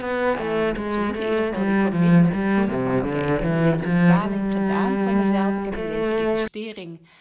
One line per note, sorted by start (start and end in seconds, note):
0.00 0.37 B3
0.37 0.75 A3
0.76 1.14 G#3
1.14 1.52 A3
1.56 1.92 G3
1.92 2.30 F3
2.33 2.68 G3
2.68 3.03 C3
3.03 3.41 D3
3.42 3.80 E3
3.85 4.20 F3
4.20 5.72 G3
5.75 6.48 A3